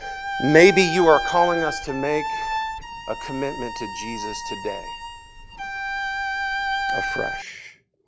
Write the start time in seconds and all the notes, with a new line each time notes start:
0.00 G5
1.87 A5
2.82 A#5
5.57 G5